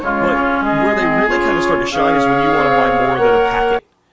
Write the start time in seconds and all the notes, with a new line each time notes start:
0.00 C#3 G#3 F4 C#5
0.32 C#4
0.60 G#3 G#4 D#5
0.96 C4
1.27 C#3 F4 C#5
1.91 C#4 G#4 C#5 F5
2.55 C4
3.15 A#3 A#4 F#5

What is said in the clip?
But where they really kind of start to shine is when you want to buy more than a packet.